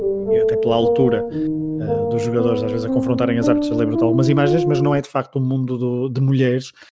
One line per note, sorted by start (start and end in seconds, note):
0.00 0.25 G3
0.25 0.78 A3
0.81 1.30 A#3
1.30 1.83 D#3
1.87 2.37 A#3
2.37 2.87 B3
2.87 3.39 C4
3.41 3.92 D4
3.92 4.43 E4
4.43 4.95 F4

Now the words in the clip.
e até pela altura uh, dos jogadores às vezes a confrontarem as árbitras. Lembro de algumas imagens, mas não é de facto um mundo do, de mulheres